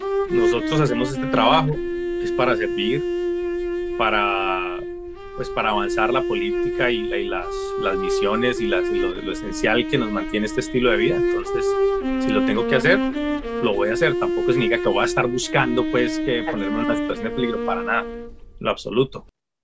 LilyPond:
\new Staff \with { instrumentName = "viola" } { \time 4/4 \tempo 4 = 105 g'8 f'8 dis'8 d'8 c'4 f'4~ | f'1~ | f'4 g'4 f'2~ | f'4 g'2 f'4 |
dis'2. f'4 | g'4 c'4 ais8 c'8 d'8 ais8 | f'2. dis'4~ | dis'4 d'4 ais2 | }